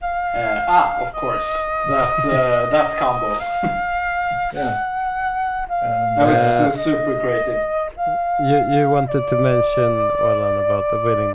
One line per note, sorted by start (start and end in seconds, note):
0.01 1.12 F5
1.12 3.39 D#5
3.39 4.52 F5
4.53 5.67 F#5
5.68 6.76 F5
6.76 7.89 D#5
7.96 9.07 F5
9.07 11.33 D5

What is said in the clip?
Uh, ah, of course. That uh, that combo. Yeah. And, No, it's Uh, uh, super creative. You you wanted to mention Orlan about the winning